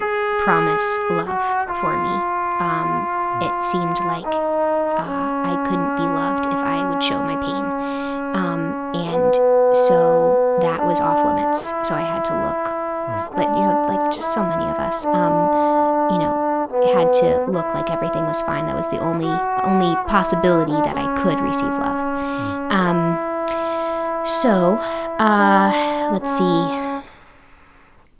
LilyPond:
\new Staff \with { instrumentName = "trombone" } { \time 4/4 \tempo 4 = 71 gis'4. fis'8 f'2~ | f'4 dis'4 cis'2~ | cis'2~ cis'8. b4~ b16~ | b8. d'4 e'2 d'16~ |
d'8. e'4 d'2 b16~ | b8. e'2 fis'4 e'16~ | e'8 d'16 cis'2~ cis'16 e'4~ | e'2 d'4 cis'4 | }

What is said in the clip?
promise love for me. Um, it seemed like uh, I couldn't be loved if I would show my pain. Um, and so that was off limits. So I had to look, like, you know, like just so many of us, um, you know, had to look like everything was fine. That was the only only possibility that I could receive love. Um, so uh, let's see.